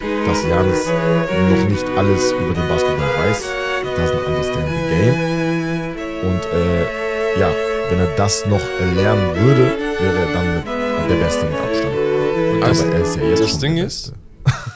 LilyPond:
<<
  \new Staff \with { instrumentName = "violin" } { \time 4/4 \tempo 4 = 141 b'2 cis''2 | b'2 dis''4 f''4 | fis''4 dis''2 gis''4~ | gis''2 e''2~ |
e''1 | fis''4 d''4 e''4 fis''4~ | fis''4 e''4 d''4 cis''4 | b'2. a'4 | }
  \new Staff \with { instrumentName = "violin" } { \time 4/4 gis'8 ais'8 b'2 ais'4 | fis'2 b'2 | cis''4 b'2.~ | b'2 cis''2~ |
cis''1~ | cis''4 b'4 a'2~ | a'4 b'2~ b'8 a'8~ | a'2 gis'4 e'4 | }
  \new Staff \with { instrumentName = "viola" } { \time 4/4 dis'4 fis'4 gis'4 fis'8 e'8 | dis'2 fis'4 gis'4 | fis'2. e'4~ | e'2. a'4~ |
a'1 | fis'2 e'4 d'4~ | d'4 b4 e'8 b8 cis'8 e'8 | fis'4 e'4. d'8 cis'4 | }
  \new Staff \with { instrumentName = "cello" } { \time 4/4 gis4 dis4 e4 fis4 | b,2 b4 ais8 gis8 | ais4 b4 b,4 e4~ | e2 a2~ |
a1 | ais4 b4 cis'4 d'4~ | d'4 gis2 a4 | d4 e2 a,4 | }
>>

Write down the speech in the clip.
dass Janis noch nicht alles über den Basketball weiß, doesn't understand the game. Und äh, ja, wenn er das noch erlernen würde, wäre er dann mit der Beste mit Abstand. Das, Aber er ist ja jetzt das schon Ding der ist- Beste.